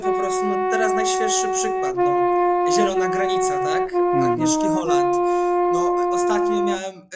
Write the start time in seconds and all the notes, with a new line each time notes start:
0.01 F#4
1.93 F4
2.90 F#4
3.89 F4
4.36 D#4
4.83 F4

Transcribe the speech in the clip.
po prostu, no teraz najświeższy przykład, no Zielona Granica, tak? Mm. Agnieszki Holland. No, ostatnio miałem